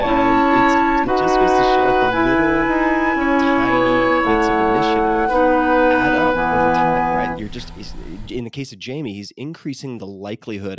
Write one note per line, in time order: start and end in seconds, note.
0.00 1.06 C#4
0.00 1.04 E4
0.00 1.06 C#5
0.00 1.05 A5
1.04 2.11 D#4
1.04 2.09 F#4
1.04 3.17 B4
1.04 2.11 F#5
2.11 5.28 E4
2.11 2.66 E4
2.11 4.21 G#5
2.67 3.15 D#4
3.15 3.68 C#4
3.15 5.28 C#5
3.69 4.22 B3
4.24 5.29 A3
4.24 6.33 F#5
5.28 6.34 B3
5.28 6.34 D#4
5.28 7.39 B4
6.33 7.39 E3
6.33 7.39 B3
6.33 7.38 G#5